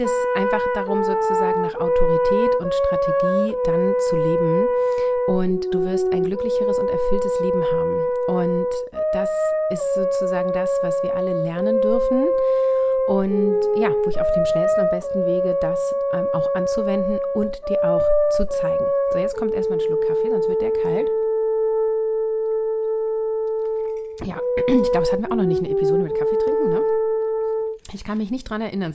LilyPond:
\new Staff \with { instrumentName = "horn" } { \time 4/4 \tempo 4 = 69 b'4 a'4 b'4 cis''4 | b'2~ b'16 fis'4 b'8.~ | b'2~ b'16 dis''4 cis''8.~ | cis''4~ cis''16 c''2 gis'8.~ |
gis'16 dis''4 cis''2~ cis''8.~ | cis''16 d''4 cis''4 a'4.~ a'16~ | a'1 | b'4 fis'8 g'8 a'2 | }